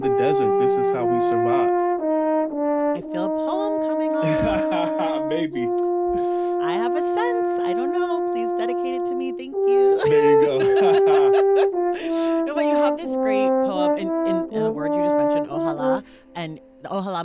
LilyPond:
\new Staff \with { instrumentName = "horn" } { \time 4/4 \tempo 4 = 120 g'2 f'2 | dis'4 d'4 dis'2~ | dis'2. f'4~ | f'1~ |
f'2. g'4 | a'4 g'2~ g'8 f'8 | e'4 d'4 c'4. d'8 | e'4 a8 d'4. e'8 c'8 | }